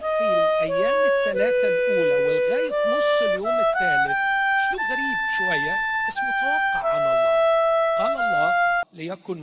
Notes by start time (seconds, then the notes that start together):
0.00 D#5
0.68 C#5
1.33 B4
2.70 D5
3.43 E5
3.74 F#5
4.06 G5
4.77 A5
6.15 G5
6.82 E5
8.16 F5